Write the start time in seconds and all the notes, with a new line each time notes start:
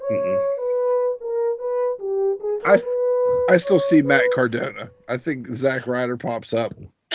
0.00 C#5
0.57 B4
1.20 A#4
1.58 B4
1.99 G4
2.40 G#4
2.62 A#4
2.82 B4
3.62 C#5
4.04 B4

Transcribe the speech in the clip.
Mm-mm. I I still see Matt Cardona. I think Zach Ryder pops up.